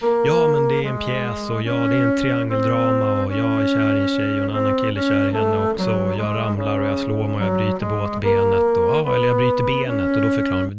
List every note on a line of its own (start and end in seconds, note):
0.01 0.83 A#3
0.83 1.64 G#3
1.64 2.46 C#4
2.49 3.28 C4
3.28 4.51 C#4
4.52 4.93 C4
4.94 5.32 C#4
5.32 5.73 A3
5.78 6.17 F#3
6.17 6.55 G#3
6.55 7.37 C#3
7.39 7.79 F#3
7.79 8.20 G#3
8.22 9.04 A#3
9.04 9.86 B3
9.86 10.68 C#4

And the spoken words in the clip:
ja, men det är en pjäs och ja, det är en triangeldrama och jag är kär i en tjej och en annan kille är kär i henne också och jag ramlar och jag slår mig och jag bryter båtbenet och ja, eller jag bryter benet och då förklarar de,